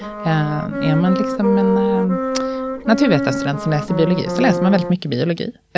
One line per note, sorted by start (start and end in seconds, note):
0.00 0.69 G#3
0.69 1.03 C#4
1.03 1.38 C4
1.41 2.07 A#3
2.07 2.78 C4
2.84 3.51 C#4
3.51 3.86 G#3
3.87 4.23 F#3
4.23 4.93 F3